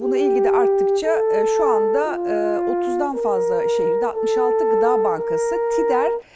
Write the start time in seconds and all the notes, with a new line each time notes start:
0.00 G4
1.03 A4
2.05 F4
3.13 A#4
4.13 A4
5.16 A#4